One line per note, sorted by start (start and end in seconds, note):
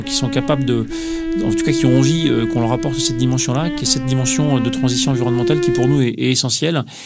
0.02 0.89 C#4
0.89 3.61 E4
3.61 3.83 D4
3.83 5.13 C4
5.13 6.01 F4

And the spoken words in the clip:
qui sont capables de, en tout cas, qui ont envie euh, qu'on leur apporte cette dimension-là, qui est cette dimension de transition environnementale qui pour nous est, essentielle